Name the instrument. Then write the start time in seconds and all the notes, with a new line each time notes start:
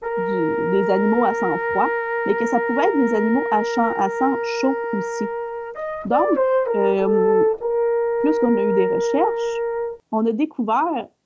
horn
0.02 A#4
5.75 D#5
6.10 D5
6.36 C5
6.66 A#4
6.97 A4
7.61 A#4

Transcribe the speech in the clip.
des animaux à sang froid, mais que ça pouvait être des animaux à, sang chaud aussi. Donc, euh, plus qu'on a eu des recherches, on a découvert,